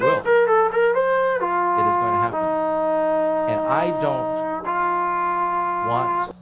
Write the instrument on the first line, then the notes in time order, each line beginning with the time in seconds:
trombone
0.00 C5
0.25 A#4
0.47 A4
0.72 A#4
0.95 C5
1.40 F4
2.31 D#4
4.65 F4